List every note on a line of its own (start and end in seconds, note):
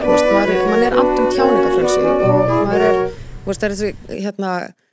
0.00 0.45 B3
0.00 0.25 D4
0.00 0.68 B4
0.00 0.44 D5
0.25 0.47 E4
0.45 0.89 F#3
0.45 0.91 F#4
0.45 0.89 C#5
0.68 0.90 A#4
0.90 1.35 B3
0.90 1.34 D4
0.90 2.47 F#4
0.90 1.32 B4
1.32 1.80 A#3
1.32 1.79 C#4
1.32 1.77 C#5
1.79 1.99 B3
1.79 2.23 B3
1.79 2.67 D5
1.99 2.22 C#4
2.23 2.65 B2
2.23 2.45 D4
2.45 2.66 E4
2.45 2.69 G#4
2.65 3.10 F#3
2.65 3.11 F#4
2.65 3.15 A#4
2.65 3.11 C#5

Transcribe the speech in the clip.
Veist, maður, maður er andum tjáningafrelsi og maður er, veist, þessi hérna